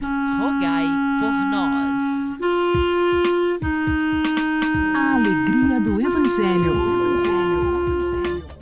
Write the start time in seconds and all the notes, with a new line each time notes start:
0.01 C#4
2.39 F4
3.60 D#4
6.00 F4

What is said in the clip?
rogai por nós. A alegria do Evangelho. Evangelho. Evangelho.